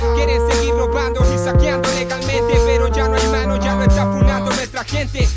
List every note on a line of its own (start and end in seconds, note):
0.00 1.15 A#3
1.18 2.31 F3
2.31 2.88 A#3
2.89 3.42 A3
3.42 4.57 G3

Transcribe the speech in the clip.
quieren seguir robando y saqueando legalmente, pero ya no hay mano, ya lo está funando nuestra gente.